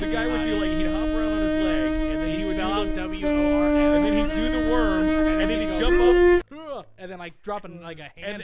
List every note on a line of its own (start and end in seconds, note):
0.00 3.20 D#4
3.20 4.28 D4
4.28 5.87 D#4
5.87 6.40 F4